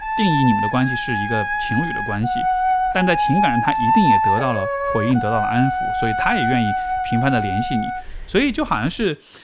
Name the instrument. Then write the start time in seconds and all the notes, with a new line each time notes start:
flute
0.00 A5
0.71 G#5
2.21 F#5
2.95 G#5
3.65 A5
4.39 C#5
5.12 F#5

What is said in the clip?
定义你们的关系是一个情侣的关系，但在情感上，他一定也得到了回应，得到了安抚，所以他也愿意频繁的联系你。所以就好像是，